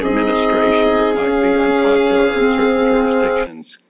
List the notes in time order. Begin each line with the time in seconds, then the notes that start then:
0.00 C4 D#4 G#4 D#5
1.14 C#4 F5
2.33 C4